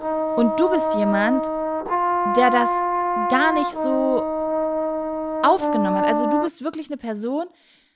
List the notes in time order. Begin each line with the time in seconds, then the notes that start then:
0.00 D#4
1.89 F4
3.73 D#4
5.57 D4